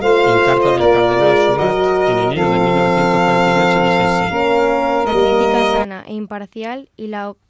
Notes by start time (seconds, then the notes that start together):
0.00 A3 F4 C5 F5
0.62 D#5
0.78 A#3 A#4 D5
1.19 G#3
1.56 F#3 F#4 D#5
2.34 F3 C4 A4 F5
4.28 A#3 C#4 A#4
5.06 A#3 D#5
5.12 G3